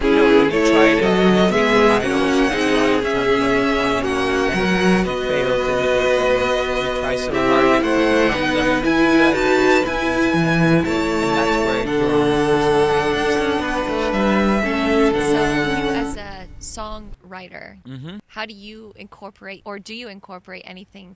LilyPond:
<<
  \new Staff \with { instrumentName = "violin" } { \time 4/4 \tempo 4 = 119 gis'4 cis''4 dis''4 e''4 | fis''2 e''2 | fis''2 dis''2~ | dis''2~ dis''8 e''4 fis''8~ |
fis''4. gis''4 a''4 gis''8~ | gis''4. a''2 fis''8~ | fis''1 | e''2 fis''2 | }
  \new Staff \with { instrumentName = "violin" } { \time 4/4 e'4 a'2 gis'4 | fis'4 gis'2. | fis'4 ais'4 b'2~ | b'2~ b'8 g'4 c''8~ |
c''8 b'2.~ b'8~ | b'4. cis''2 a'8~ | a'2. b'4~ | b'4 a'2. | }
  \new Staff \with { instrumentName = "viola" } { \time 4/4 cis'4 e'4 fis'4 b4 | cis'4 dis'4 cis'2~ | cis'4 fis'2.~ | fis'2~ fis'8 e'4.~ |
e'8 dis'4 e'4 fis'4 e'8~ | e'2.~ e'8 d'8~ | d'1~ | d'4 cis'4 d'4 cis'4 | }
  \new Staff \with { instrumentName = "cello" } { \time 4/4 cis'8 b8 a4 fis4 gis4 | ais4 c'4 cis'2 | ais4 fis4 b2~ | b2~ b8 c'4 a8~ |
a8 b4 e'4 dis'4 e'8~ | e'8 e4 a2 d8~ | d2 d'8 cis'8 b8 a8 | g4 a4 d2 | }
>>